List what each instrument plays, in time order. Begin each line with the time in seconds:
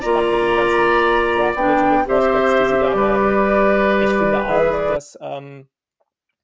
0.00 bassoon A#3, clarinet F4, oboe D5, flute A#5
1.54 bassoon B3, clarinet D4, flute G5
2.05 bassoon C4, clarinet G4, oboe C5, flute E5
2.90 bassoon G3, oboe B4, flute D5
4.46 bassoon E3, clarinet G#4, flute E5
4.72 flute D5